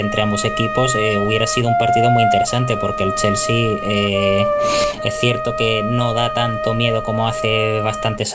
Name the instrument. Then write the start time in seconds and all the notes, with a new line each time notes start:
flute
0.00 D#5
1.64 F5
2.46 D#5
4.11 D5
4.95 D#5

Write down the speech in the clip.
entre ambos equipos, eh, hubiera sido un partido muy interesante porque el Chelsea eh, es cierto que no da tanto miedo como hace bastantes